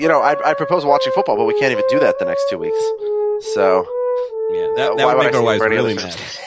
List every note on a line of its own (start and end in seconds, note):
0.00 0.85 C#5
0.85 1.28 C5
1.30 1.71 G#4
1.71 2.14 C5
2.14 2.56 C#5
2.58 2.98 A4
2.98 3.41 G#4
3.43 3.86 A4
3.86 4.28 B4
4.28 5.99 A4